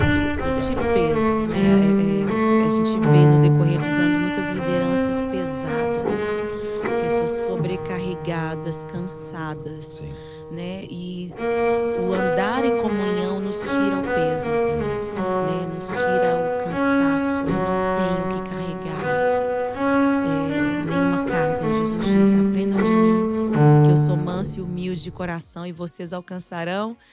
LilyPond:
\new Staff \with { instrumentName = "double bass" } { \time 4/4 \tempo 4 = 79 d'8 c'8 ais8 a8 g4 a4 | d4 d'4 c'4. ais8 | gis4 ais4 dis2~ | dis2. ais4 |
b8 ais8 gis4 cis'8 b8 ais8 gis8 | fis4 b4 cis'4 fis4~ | fis4 b4 cis'4 d'8 cis'8 | b8 a8 g4 a4 d4 | }